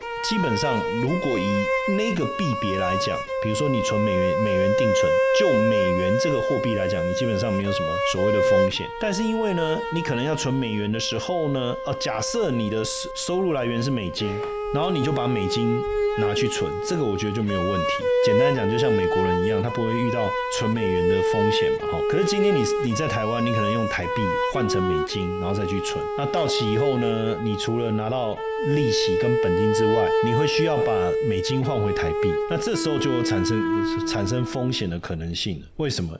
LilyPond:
\new Staff \with { instrumentName = "violin" } { \time 4/4 \tempo 4 = 55 ais'4 c''4 cis''4 c''4~ | c''2. cis''8 c''8 | ais'2 c''2~ | c''4 gis'2. |
cis''8 b'8 a'4 b'4 a'4 | gis'4 cis''4 b'8 fis'8 gis'4~ | gis'2 a'2~ | a'4 gis'4 e'2 | }